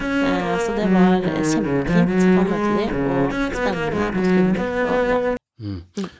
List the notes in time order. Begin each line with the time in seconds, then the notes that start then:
0.00 C#4
0.39 A#3
0.82 F#3
1.25 D#3
1.65 C#3
1.87 F3
2.07 F#3
2.46 G#3
2.92 C#3
3.30 C#4
3.53 B3
3.73 A#3
3.92 G#3
4.13 F#3
4.57 B3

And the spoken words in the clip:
Eh, så det var kjempefint å møte de, og spennende og skummelt og ja.